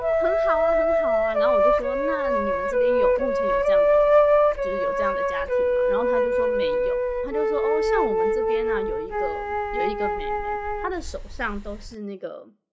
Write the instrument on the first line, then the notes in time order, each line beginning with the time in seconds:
flute
0.00 E5
1.34 D5
1.82 C#5
2.72 B4
3.18 C#5
3.62 D5
4.56 C#5
5.48 B4
7.29 A4
9.10 G#4